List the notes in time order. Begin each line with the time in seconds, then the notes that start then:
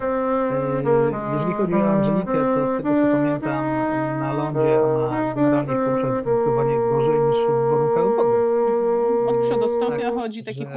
0.00 C4
0.84 A#3
1.11 G#3
1.70 G3
2.25 C4
2.83 D4
3.41 D#4
4.53 D#3
5.09 D#4
5.35 D4
5.67 C4
6.24 A#3